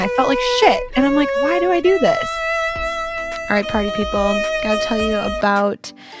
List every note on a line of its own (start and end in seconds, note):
0.00 0.89 B4
0.93 1.83 C#5
1.83 3.62 E5
3.62 5.41 D#5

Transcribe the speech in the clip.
I felt like shit. And I'm like, why do I do this? All right, party people, gotta tell you about